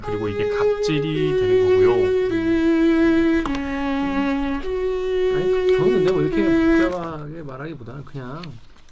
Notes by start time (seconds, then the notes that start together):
0.03 G#4
1.15 F#4
2.30 E4
3.46 C#4
4.63 F#4
6.31 E4